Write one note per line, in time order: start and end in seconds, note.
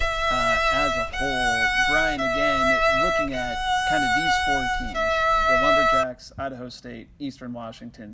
0.00 1.10 E5
1.12 2.18 F#5
2.18 3.28 E5
3.33 4.94 F#5
4.94 6.04 E5